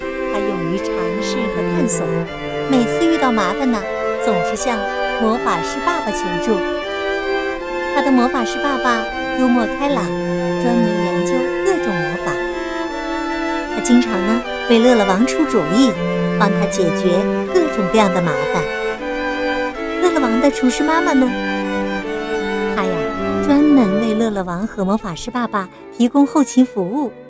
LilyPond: <<
  \new Staff \with { instrumentName = "violin" } { \time 4/4 \tempo 4 = 79 c''2. f''4~ | f''4 e''8 f''8 g''4 a''4~ | a''4 g''4 a''8. g''4~ g''16~ | g''4 a''2~ a''8 g''8 |
a''2. g''8 f''8 | e''4 d''2 e''4 | fis''4 g''4 e''4 fis''4 | g''8 fis''16 g''16 fis''4 e''4 d''4 | }
  \new Staff \with { instrumentName = "violin" } { \time 4/4 g'4 a'2 d''4~ | d''4 c''4 d''4 e''4 | d''4. c''4. d''4 | c''1~ |
c''4 e''4 f''8 e''8 d''4 | c''2 b'4 c''4~ | c''4 b'4 a'2 | b'4 a'4. g'8 fis'4 | }
  \new Staff \with { instrumentName = "viola" } { \time 4/4 e'2 f'8 g'8 a'4~ | a'2 g'2 | f'4 g'4 f'2 | e'4 f'2.~ |
f'4 e'4 f'4 g'4~ | g'4 a'4 g'2 | a'4 d'4 e'4 d'4~ | d'2 cis'4 a4 | }
  \new Staff \with { instrumentName = "cello" } { \time 4/4 c'4 a8 g8 f8 e8 d4 | d'4 a4 b4 cis'4 | d'4 e'4 f'4 ais4 | c'4 f2 f'4~ |
f'8 e'8 d'4. c'8 b4 | c'4 f4 g4 c'4 | b8 a8 b4 cis'4 d'4 | g4 a8 g8 a8 g,8 d4 | }
>>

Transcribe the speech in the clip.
他勇于尝试和探索，每次遇到麻烦呢，总是向魔法师爸爸求助。他的魔法师爸爸幽默开朗，专门研究各种魔法。他经常呢为乐乐王出主意，帮他解决各种各样的麻烦。乐乐王的厨师妈妈呢，她呀。专门为乐乐王和魔法师爸爸提供后勤服务，